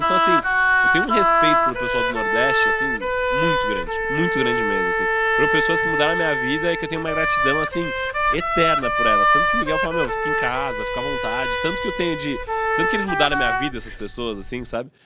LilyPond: \new Staff \with { instrumentName = "oboe" } { \time 4/4 \tempo 4 = 140 e'4 fis'4. e'4. | b'4 a'2 b'4~ | b'4 a'2.~ | a'1~ |
a'8 d''4. c''4 d''8 e''8~ | e''8 d''2 c''8 b'8 a'8~ | a'8 b'2.~ b'8~ | b'4 a'4. g'8 fis'4 | }